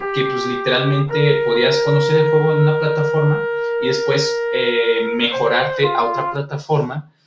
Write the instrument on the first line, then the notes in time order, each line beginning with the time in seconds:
trombone
0.00 G4
1.09 A#4
5.31 C5
5.82 F4